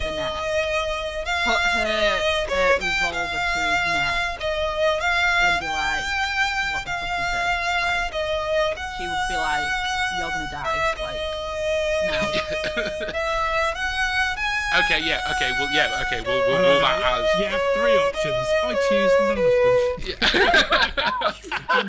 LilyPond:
\new Staff \with { instrumentName = "violin" } { \time 4/4 \tempo 4 = 96 dis''2 f''4 dis''4 | cis''8 g''8 f''2 dis''4 | f''4 g''2 f''4~ | f''4 dis''4 fis''2~ |
fis''4 e''8 dis''2~ dis''8~ | dis''4 e''4 fis''4 gis''4 | fis''2 cis''4 dis''4 | cis''4 dis''4 cis''4 b'4 | }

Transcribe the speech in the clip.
the neck, put her uh, revolver to his neck, and be like, "What the fuck is this?" Like, she would be like, "You're gonna die!" Like, now. okay, yeah, okay, well, yeah, okay, we'll we'll I don't rule know. that as You have three options. I choose none of them. Yeah. and